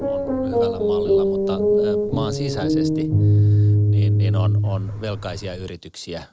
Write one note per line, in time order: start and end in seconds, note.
0.00 0.26 C#4
0.27 0.52 C4
0.52 0.78 A#3
0.78 1.04 G#3
1.06 1.57 G3
1.57 2.09 G#3
2.11 2.60 C#3
2.60 3.10 D#3
3.10 4.67 G#2